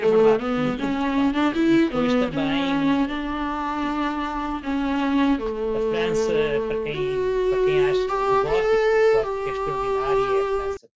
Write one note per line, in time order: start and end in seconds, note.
0.01 0.39 A3
0.39 0.78 B3
0.79 1.34 C#4
1.34 1.53 D4
1.54 1.91 E4
1.91 2.29 B3
2.33 3.08 C#4
3.08 4.62 D4
4.63 5.38 C#4
5.38 6.92 A3
6.94 8.08 F#4
8.08 8.47 G4
8.47 9.23 A4
9.23 10.77 G4